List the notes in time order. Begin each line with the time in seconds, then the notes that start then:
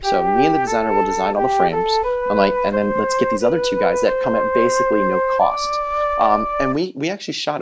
0.02 G4
0.66 A4
1.35 G4
1.71 A4
2.03 B4
2.72 C5
3.40 B4
4.06 C5
5.40 D5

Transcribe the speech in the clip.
So me and the designer will design all the frames. I'm like, and then let's get these other two guys that come at basically no cost. Um, and we we actually shot.